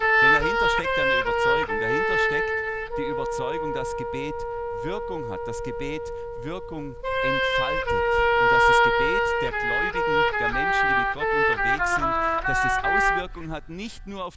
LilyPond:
\new Staff \with { instrumentName = "oboe" } { \time 4/4 \tempo 4 = 145 a'4 ais'4 c''4 ais'4 | a'2. ais'4~ | ais'1~ | ais'1~ |
ais'4 c''2 ais'4~ | ais'2. gis'4 | ais'4 gis'8 g'4. a'4 | g'8 f'8 e'4 fis'4 g'4 | }